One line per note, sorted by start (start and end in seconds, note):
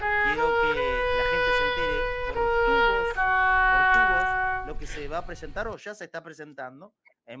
0.00 0.36 G#4
0.36 0.75 A#4
0.75 2.33 B4
2.34 3.13 A#4
3.15 4.73 F#4